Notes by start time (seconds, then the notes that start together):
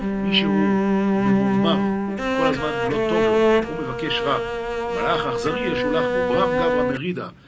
0.00 G3
2.18 C4
2.54 A#3
2.91 A3
3.63 A#3
5.48 B3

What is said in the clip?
מי שהוא ממורמר, הוא כל הזמן לא טוב לו, הוא מבקש רע. ומלאך אכזרי ישולח בו, ברם גברא מרידה